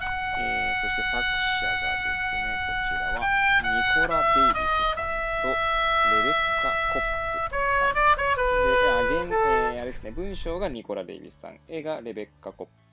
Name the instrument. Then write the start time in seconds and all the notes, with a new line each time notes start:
oboe
0.00 F#5
3.21 G5
3.63 F#5
4.10 E5
4.54 D#5
4.96 E5
7.51 C#5
7.94 D5
8.17 C#5
8.36 B4
9.29 A4